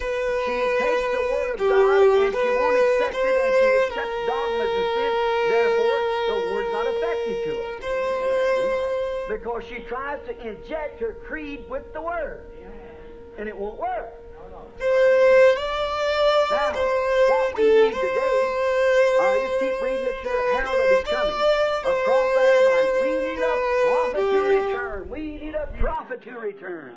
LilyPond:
\new Staff \with { instrumentName = "violin" } { \time 4/4 \tempo 4 = 77 b'2 g'4 b'4 | c''4 ais'2.~ | ais'2 c''2 | ais'1~ |
ais'2. c''4 | d''4. c''4 a'8 c''4~ | c''2 b'8 c''8 d''4 | c''2 b'4 g'4 | }